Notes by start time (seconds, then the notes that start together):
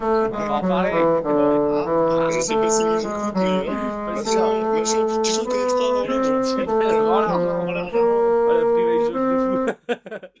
0.00 A3
0.32 G#3
0.61 F#3
0.90 E3
1.23 D3
1.83 E3
2.47 A3
3.02 G#3
3.33 F#3
3.65 G#3
4.23 A3
5.44 B3
6.06 C4
6.66 A3
7.26 F3
7.91 A#3
9.12 C4